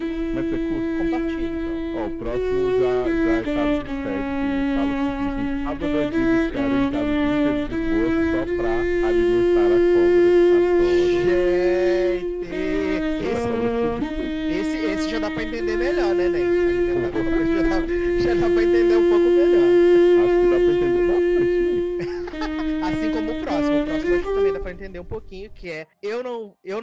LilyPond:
\new Staff \with { instrumentName = "viola" } { \time 4/4 \tempo 4 = 78 e'2. fis'4 | e'8 d'8 cis'2~ cis'8 d'8 | e'8 cis'8 d'4 e'4 f'4~ | f'1~ |
f'16 dis'4 ais4 dis'4.~ dis'16~ | dis'16 f'2 e'4 f'8.~ | f'1~ | f'4 dis'4. d'8 dis'16 f'16 g'8 | }